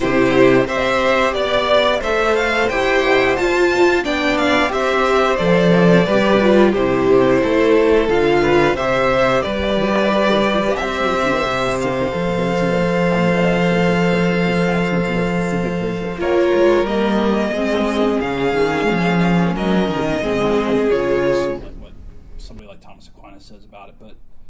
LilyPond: <<
  \new Staff \with { instrumentName = "violin" } { \time 4/4 \tempo 4 = 89 c''4 e''4 d''4 e''8 f''8 | g''4 a''4 g''8 f''8 e''4 | d''2 c''2 | f''4 e''4 d''2 |
e''4. f''2~ f''8~ | f''1 | cis''4 dis''2 f''4~ | f''4 dis''2 cis''4 | }
  \new Staff \with { instrumentName = "violin" } { \time 4/4 g'4 c''4 d''4 c''4~ | c''2 d''4 c''4~ | c''4 b'4 g'4 a'4~ | a'8 b'8 c''4 b'2 |
c''1~ | c''1 | ais'2 gis'2~ | gis'4 ais'4 gis'2 | }
  \new Staff \with { instrumentName = "viola" } { \time 4/4 e'4 g'2 a'4 | g'4 f'4 d'4 g'4 | a'4 g'8 f'8 e'2 | f'4 g'2.~ |
g'2 a'2~ | a'1 | f'4 ais4 c'4 cis'4~ | cis'2 c'4 f'4 | }
  \new Staff \with { instrumentName = "cello" } { \time 4/4 c4 c'4 b4 a4 | e'4 f'4 b4 c'4 | f4 g4 c4 a4 | d4 c4 g2 |
c'4 c4 f2~ | f1 | ais8 gis8 g4 gis4 cis8 dis8 | f4 fis8 dis8 gis4 cis4 | }
>>